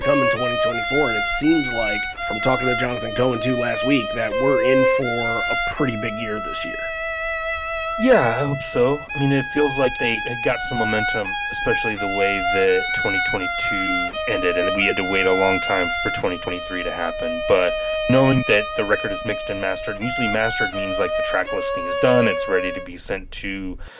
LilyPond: \new Staff \with { instrumentName = "violin" } { \time 4/4 \tempo 4 = 84 cis''8 dis''8 f''4 fis''4 f''4 | dis''2 c''4 f''4 | e''1~ | e''8. gis''2 fis''4 gis''16~ |
gis''8. f''4 fis''4 f''4 dis''16~ | dis''8. f''2 dis''4~ dis''16~ | dis''1 | f''8 fis''8 dis''4 cis''2 | }